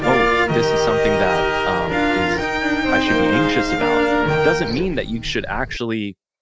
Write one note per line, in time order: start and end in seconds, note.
0.00 0.49 A#3
0.00 0.48 F4
0.00 0.46 D5
0.00 0.48 F5
0.46 1.88 D#3
0.46 1.90 G4
0.46 2.82 A#4
0.46 1.89 D#5
1.88 2.35 D4
1.88 2.39 F4
1.88 2.37 F5
2.37 2.62 D#4
2.37 3.78 D#4
2.37 3.31 G5
2.62 2.83 D4
2.83 3.07 C4
2.83 3.78 C5
3.10 3.31 A#3
3.31 3.77 G#3
3.31 4.26 F5
3.77 4.25 A#3
3.77 4.25 D4
3.77 4.74 A#4
4.25 4.73 D#3
4.25 4.77 A#3
4.25 4.74 G5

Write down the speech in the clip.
Oh, this is something that um, is I should be anxious about. Doesn't mean that you should actually